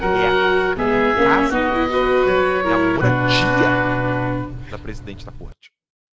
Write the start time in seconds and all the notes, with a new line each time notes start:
0.00 F#3 F#4 A#4 F#5
0.76 G#3 B3 G#4 E5
1.16 A#3 C#4
1.49 B3 D#4 F#4 D#5
1.74 E4
1.89 F#4 B4
2.25 F#3 C#5
2.64 E4 A#4
2.99 B2 D4 F#4 B4